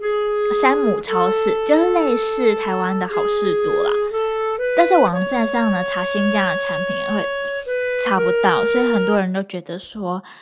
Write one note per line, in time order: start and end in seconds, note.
0.00 1.02 G#4
1.07 3.10 A4
3.10 4.10 G#4
4.10 4.58 A4
4.58 5.09 B4
5.11 7.65 C#5
7.65 8.16 B4
8.16 9.18 A#4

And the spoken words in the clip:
山姆超市，就是类似台湾的好事多啦。但在网站上呢，查新疆的产品会查不到，所以很多人都觉得说